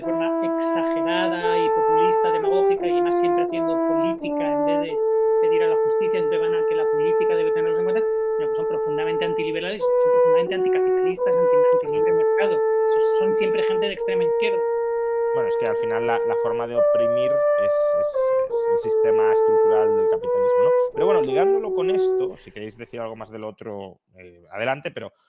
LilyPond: \new Staff \with { instrumentName = "horn" } { \time 4/4 \tempo 4 = 86 e'2 a'4. g'8 | f'4 e'4 d'4 a'4~ | a'1~ | a'2 b'4 fis'4 |
b'4 a'2. | ais'1 | d''2 c''8 ais'8 a'4~ | a'4 b'4 a'8 g'8 fis'4 | }